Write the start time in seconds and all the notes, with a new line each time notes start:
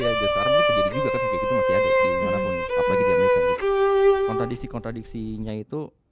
0.00 D5
0.92 C5
2.69 B4
3.60 G4